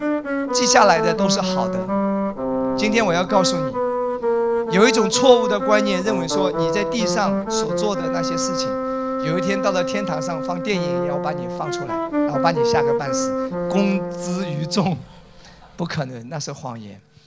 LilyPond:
\new Staff \with { instrumentName = "bassoon" } { \time 4/4 \tempo 4 = 129 d'8 cis'8 b4 a8 g8 fis4 | g4 c2 c'4 | b4 ais4 a4 b4 | c'4 c8 d8 e4 f8 g8 |
a8 f8 c'2.~ | c'2. f4~ | f4 f'8 e'8 d'8 c'8 ais4 | c'4 f2. | }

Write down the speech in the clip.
记下来的都是好的。今天我要告诉你，有一种错误的观念，认为说你在地上所做的那些事情，有一天到了天堂上放电影也要把你放出来，然后把你吓个半死，公之于众，不可能，那是谎言。